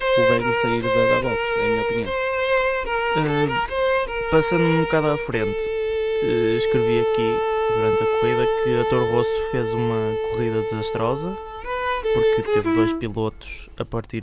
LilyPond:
\new Staff \with { instrumentName = "violin" } { \time 4/4 \tempo 4 = 147 c''4 ais'4 c''4 ais'4~ | ais'4 c''2 ais'4 | a'8 ais'8 c''4 ais'2~ | ais'4 a'2.~ |
a'1~ | a'1~ | a'1~ | a'8 b'4 a'4 gis'8 e'4 | }